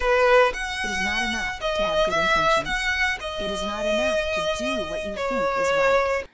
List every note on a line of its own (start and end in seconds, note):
0.00 0.52 B4
0.53 1.60 F#5
1.60 2.10 D#5
2.10 2.63 E5
2.65 3.18 F#5
3.20 5.16 D#5
5.16 6.22 C#5